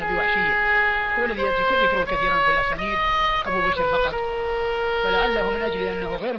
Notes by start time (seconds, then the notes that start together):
0.00 G#4
1.37 C5
2.06 C#5
2.77 D#5
3.45 C#5
3.76 B4
4.11 A#4